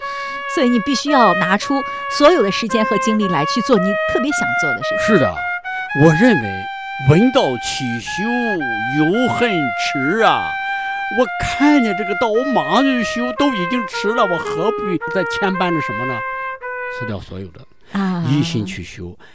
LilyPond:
\new Staff \with { instrumentName = "trumpet" } { \time 4/4 \tempo 4 = 112 cis''2 dis''4 cis''4~ | cis''4 c''4 cis''4 dis''4 | f''4 dis''4 f''8 fis''8 gis''4 | g''2. gis''4 |
g''4 f''2 g''4~ | g''4 f''2 dis''4~ | dis''4 c''4 ais'4 gis'4 | ais'4 c''2 b'4 | }